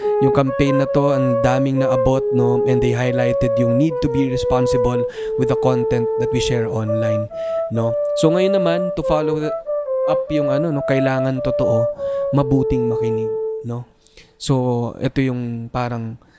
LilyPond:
\new Staff \with { instrumentName = "horn" } { \time 4/4 \tempo 4 = 140 gis'4 cis''8 c''8 cis''2 | c''4 gis'2 cis''4~ | cis''4 b'8 ais'8 b'2 | a'1 |
d''4 e''4 d''2~ | d''4 c''8 ais'8 e''8 d''8 c''4 | d''4 e''4. d''4. | cis''4 a'2. | }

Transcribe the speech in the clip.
Yung campaign na to, ang daming naabot, no? And they highlighted yung need to be responsible with the content that we share online, no? So ngayon naman, to follow up yung ano, no? Kailangan totoo, mabuting makinig, no? So, ito yung parang